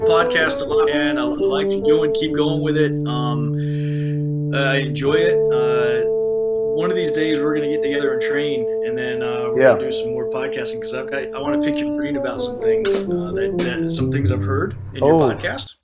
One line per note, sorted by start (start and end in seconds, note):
0.00 0.20 A3
0.20 0.43 B3
0.45 0.68 C#4
0.69 0.90 A3
0.90 1.36 D4
1.39 1.81 G3
1.81 2.27 A3
2.27 5.02 D3
5.05 11.44 A3
11.44 12.12 D4
12.12 12.35 C#4
12.36 12.59 B3
12.60 12.82 A3
12.82 13.05 G3
13.07 13.30 F3
13.31 13.51 G3
13.51 13.73 F3
13.73 13.96 E3
13.98 14.20 C3
14.20 14.66 G2